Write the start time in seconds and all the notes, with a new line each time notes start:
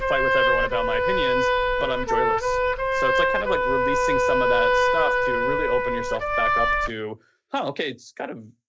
0.00 C5
0.70 B4
2.07 A4
2.41 B4
2.77 C5
3.45 B4
6.19 D5